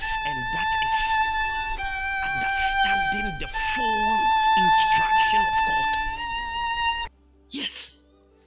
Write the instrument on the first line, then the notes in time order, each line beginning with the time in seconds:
violin
0.00 A5
1.77 G5
3.53 A5
6.18 A#5